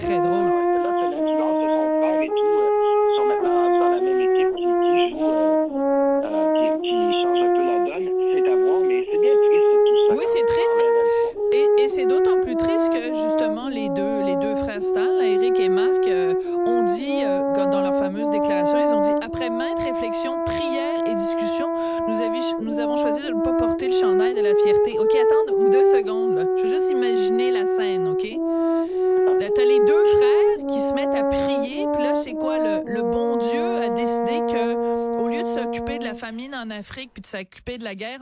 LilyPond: \new Staff \with { instrumentName = "horn" } { \time 4/4 \tempo 4 = 53 f'4 dis'4 gis'4 f'8 fis'8 | f'8 dis'8 cis'8 dis'8 f'4 fis'4 | gis'4 ais'4 gis'8 fis'8 e'8 dis'8 | cis'4 fis'4. f'8 cis'4 |
d'4 e'2. | d'8 e'8 fis'8 gis'8 a'8 g'8 fis'4~ | fis'4 e'8 fis'8 gis'4 cis'4 | d'8 dis'8 ais2. | }